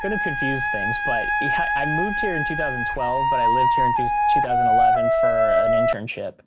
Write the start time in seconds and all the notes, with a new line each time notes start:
0.00 G#5
2.98 A#5
3.96 G#5
4.48 F#5
4.95 E5